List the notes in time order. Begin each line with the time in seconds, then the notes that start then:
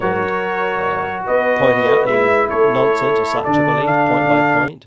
0.00 F#3 F#4 A#4 C#5
1.26 B3 B4 D#5
1.84 A3
2.05 G#3 E4 E5
2.49 A3 A4 C#5
3.43 D3 D4 D5
3.86 F5
4.25 D4